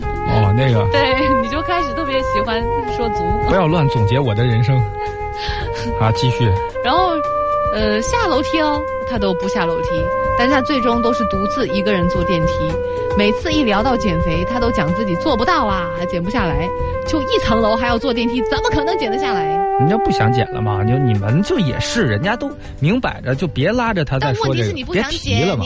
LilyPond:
\new Staff \with { instrumentName = "flute" } { \time 4/4 \tempo 4 = 85 gis'4 ais'8 c''8 cis''4 c''8 ais'8 | gis'4 ais'4 gis'2 | ais'4. c''8 d''4 c''4~ | c''4 b'4 c''4 d''4~ |
d''8 c''4. b'4 c''4~ | c''2. b'4 | c''4. ais'8 a'4 g'4~ | g'4 fis'4 d'2 | }